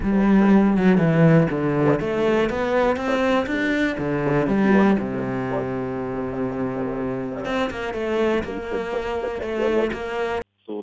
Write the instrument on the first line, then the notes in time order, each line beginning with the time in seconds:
cello
0.02 G3
0.76 F#3
0.97 E3
1.50 D3
1.99 A3
2.49 B3
2.96 C4
3.46 D4
3.98 D3
4.47 G3
4.99 C3
7.45 C4
7.70 A#3
7.93 A3
8.43 A#3
9.41 A3
9.92 A#3